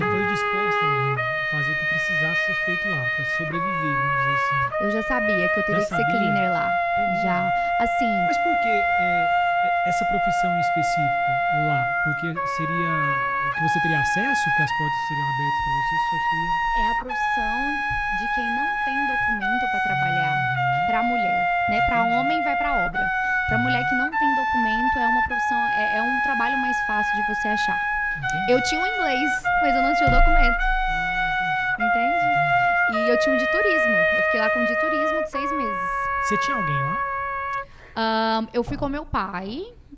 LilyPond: \new Staff \with { instrumentName = "trumpet" } { \time 4/4 \tempo 4 = 51 gis'4 dis''2 cis''4 | dis''4 f''2.~ | f''2~ f''8 cis''4 gis''8~ | gis''8 ais''2 gis''4.~ |
gis''8 fis''4 f''2 fis''8~ | fis''8 a''4 gis''2~ gis''8 | fis''4 f''4 fis''4 f''4 | dis''2 cis''2 | }